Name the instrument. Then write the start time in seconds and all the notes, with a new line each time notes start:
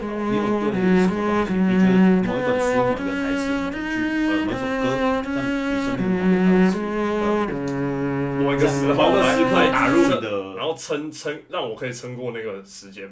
cello
0.00 G#3
0.73 F#3
1.09 G#3
1.48 F#3
2.26 B3
2.97 C#4
3.72 D#4
4.51 C4
5.24 C#4
5.98 F#3
6.73 G#3
7.50 C#3
9.01 C4
9.75 C#4